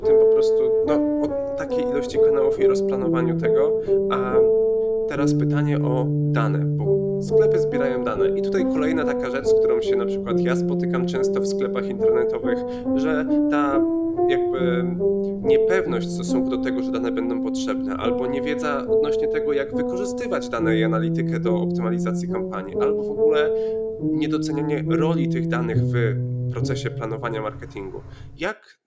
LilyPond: \new Staff \with { instrumentName = "tuba" } { \time 4/4 \tempo 4 = 70 a4 d'8 cis'8 b8 a8 g8 e8 | a8 g8 a4 d2 | g8 a8 b8 g8 c'8 b8 a8 g8 | f4 g4 a8 b8 c'8 d'8 |
e'8 f'8 f8 g8 a8 f8 c'4~ | c'4 b4 a4 b4 | e4 f4 fis8 gis8 a4 | dis4 e4 b,4 cis4 | }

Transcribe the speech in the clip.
tym po prostu, no o takiej ilości kanałów i rozplanowaniu tego, a teraz pytanie o dane, bo sklepy zbierają dane. I tutaj kolejna taka rzecz, z którą się na przykład ja spotykam często w sklepach internetowych, że ta jakby niepewność w stosunku do tego, że dane będą potrzebne, albo niewiedza odnośnie tego, jak wykorzystywać dane i analitykę do optymalizacji kampanii, albo w ogóle niedocenianie roli tych danych w procesie planowania marketingu. Jak